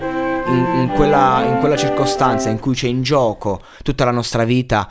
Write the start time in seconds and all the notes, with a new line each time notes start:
0.00 C4 E4 C5 G5
0.44 F3 F4 A5
0.64 E4
0.85 G3 D4 B4 G5
1.28 A3 C4 A4 F5
1.70 B3 D4 G4 D5
2.15 C4 E5